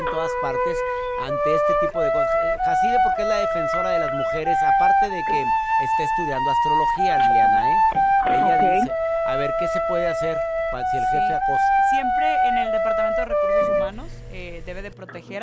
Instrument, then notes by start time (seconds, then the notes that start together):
flute
0.00 B4
1.27 D5
1.93 E5
2.57 F#5
3.15 E5
4.44 G5
5.08 A5
6.33 A#5
6.97 G5
7.60 A5
7.94 G5
8.22 F#5
8.87 E5
10.76 F#5
11.39 G5
12.00 F#5
12.63 E5
13.28 D5